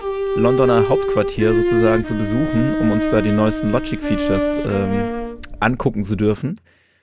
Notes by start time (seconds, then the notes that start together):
0.00 G4
1.38 F4
2.03 D#4
4.01 D4
4.69 A#3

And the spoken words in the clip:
Londoner Hauptquartier sozusagen zu besuchen, um uns da die neuesten Logic-Features ähm, angucken zu dürfen.